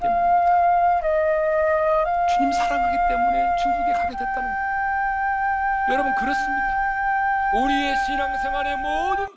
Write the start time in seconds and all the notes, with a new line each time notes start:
0.00 F5
1.02 D#5
2.05 F5
4.12 G5